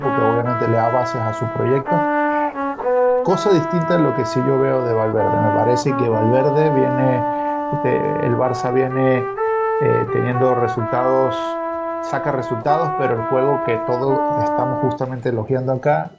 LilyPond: \new Staff \with { instrumentName = "trombone" } { \time 4/4 \tempo 4 = 128 cis'4 e'2. | d'4. cis'8 b4 e'4~ | e'2. d'4~ | d'8 cis'8 d'2.~ |
d'2 fis'4 g'4 | a'4. g'8 fis'4 e'4~ | e'2. fis'4 | e'2 d'2 | }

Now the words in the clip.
porque obviamente le da bases a su proyecto. Cosa distinta a lo que sí yo veo de Valverde. Me parece que Valverde viene, el Barça viene eh, teniendo resultados saca resultados, pero el juego que todos estamos justamente elogiando acá